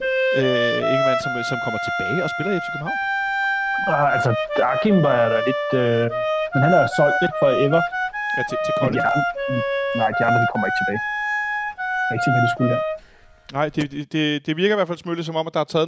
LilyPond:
\new Staff \with { instrumentName = "clarinet" } { \time 4/4 \tempo 4 = 148 c''4 d''4 e''4 f''4~ | f''2. g''4~ | g''2 f''8 dis''8 d''8 dis''8 | d''2. dis''4 |
f''4 fis''4 dis''4 f''8 fis''8 | gis''4 dis''4 f''4 cis''4~ | cis''4 f''4 fis''4 gis''4~ | gis''4 fis''4 f''4 dis''4 | }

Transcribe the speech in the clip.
øh, Ingemann, som, øh, som kommer tilbage og spiller i FC København. Uh, altså, Akim var der lidt... Øh, men han er solgt ikke for ever. Ja, til, til Kolding? De andre, nej, de andre de kommer ikke tilbage. Rigtig, hvad de skulle her. Nej, det, det, det virker i hvert fald smølle som om, at der er taget